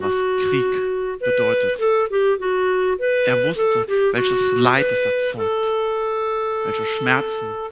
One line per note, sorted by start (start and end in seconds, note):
0.00 1.19 F#4
1.20 1.78 B4
1.78 2.08 A4
2.10 2.38 G4
2.38 2.97 F#4
2.98 3.55 B4
3.55 3.85 A4
3.87 4.14 G4
4.14 4.74 F#4
4.76 5.35 B4
5.36 7.71 A4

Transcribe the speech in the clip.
was Krieg bedeutet. Er wusste, welches Leid es erzeugt, welche Schmerzen,